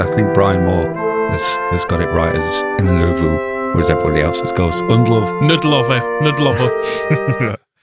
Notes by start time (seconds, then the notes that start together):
0.00 E3 B3 E4 G4
0.94 A3 C5
1.39 F4 A4
1.88 B3 E4 G4 D5
2.35 D4
2.81 C4 E5
3.74 A3 F4 F5
4.68 F3 F4 A4
5.63 A#3 A#4 D5
6.57 A3 G4 D#5
7.05 G3